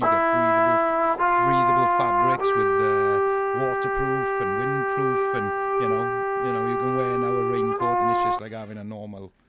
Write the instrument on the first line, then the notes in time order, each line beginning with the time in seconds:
trombone
0.02 E4
1.18 F4
2.39 G4
7.79 F4